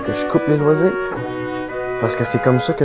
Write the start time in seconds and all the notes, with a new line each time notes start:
0.00 B3 D4 F#4 D5
0.32 E4 B4
0.57 F#3 F#4 A#4 C#5
1.15 B2 D#4 F#4 B4
1.68 B3 F#4 B4 D#5
1.97 A#3
2.22 G#3 G#4 F5